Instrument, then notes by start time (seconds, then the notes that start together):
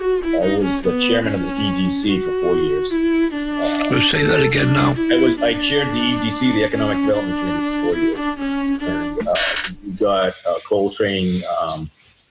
viola
0.00 F#4
0.23 E4
0.42 D#4
0.60 C#4
0.84 B3
1.22 C#4
2.07 F#4
2.90 E4
3.31 D4
4.13 A4
4.53 D4
4.96 E4
5.37 D4
6.71 C#4
7.12 D4
7.93 E4
8.16 D4
8.36 C#4
8.79 D4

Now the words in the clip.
I was the chairman of the EDC for four years. Let's say that again now. I was. I chaired the EDC, the Economic Development Committee, for four years, and uh, we got uh, Coltrane um,